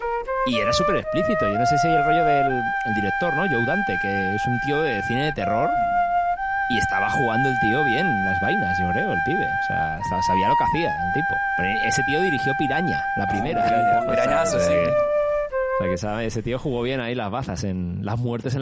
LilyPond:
\new Staff \with { instrumentName = "flute" } { \time 4/4 \tempo 4 = 120 ais'8 c''8 d''4 dis''4 f''4~ | f''4 g''2.~ | g''2~ g''8. f''4~ f''16~ | f''8. g''2.~ g''16~ |
g''1 | ais''4. gis''8 g''2~ | g''2. f''4 | e''4 d''2 c''4 | }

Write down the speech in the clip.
Y era súper explícito. Yo no sé si hay el rollo del el director, ¿no? Joe Dante, que es un tío de cine de terror. Y estaba jugando el tío bien las vainas, yo creo, el pibe. O sea, sabía lo que hacía el tipo. Pero ese tío dirigió Piraña, la primera. Piraña, O sea, Piraña o sea que- o sea, que sabe- ese tío jugó bien ahí las bazas, en las muertes en